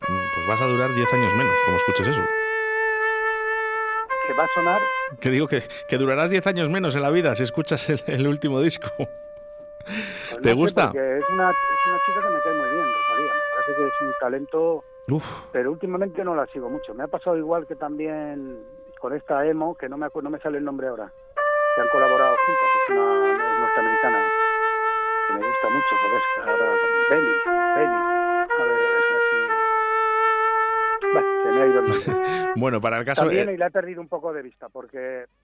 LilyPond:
\new Staff \with { instrumentName = "trumpet" } { \time 4/4 \tempo 4 = 59 cis''4 b'4 a'2 | c''4 d''2.~ | d''2. cis''4 | d''2 c''2~ |
c''1~ | c''4 d''4 c''8 g'8 a'4~ | a'4 c''4 ais'4 f'4 | ais'4 a'4. g'4 fis'8 | }